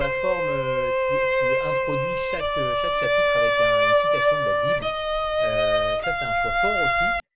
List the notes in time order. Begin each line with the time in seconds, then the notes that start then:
0.00 C5
2.39 D5
4.82 D#5
6.02 F5